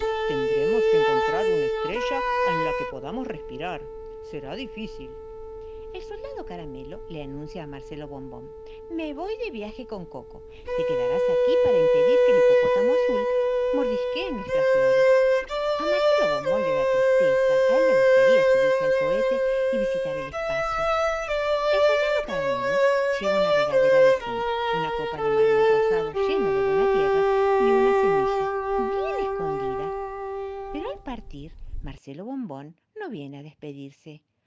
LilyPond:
\new Staff \with { instrumentName = "violin" } { \time 4/4 \tempo 4 = 62 a'2 b'4 a'4~ | a'1~ | a'2. b'4~ | b'2. c''4 |
d''4 c''2.~ | c''4 e''4 d''4 cis''4 | d''8 c''8 ais'4 a'4 g'4~ | g'1 | }